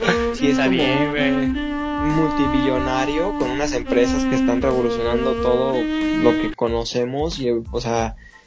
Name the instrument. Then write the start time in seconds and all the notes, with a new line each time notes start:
viola
0.00 A#3
0.39 C4
0.77 D4
1.16 C4
1.54 D4
3.85 C4
4.62 A#3
5.73 D#4